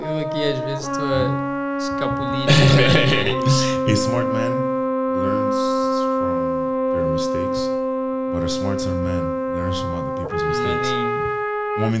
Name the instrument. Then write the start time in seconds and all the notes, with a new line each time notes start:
trombone
0.00 D#4
0.81 C#4
3.30 C4
10.29 G#4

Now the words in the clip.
eu aqui às vezes estou a escapulir. A smart man learns from their mistakes, but a smarter man learns from other people's mistakes. Maninho. Um homem